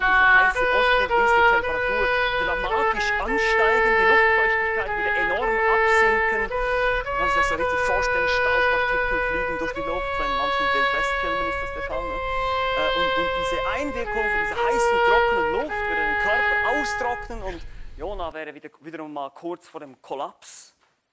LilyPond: \new Staff \with { instrumentName = "oboe" } { \time 4/4 \tempo 4 = 111 fis'4 b'4 ais'4 b'4~ | b'4 a'8 gis'8 a'2~ | a'4 gis'4 a'2 | b'4 cis''4 b'2~ |
b'2 cis''2~ | cis''2 c''2~ | c''2 gis'4 ais'4~ | ais'4 gis'2. | }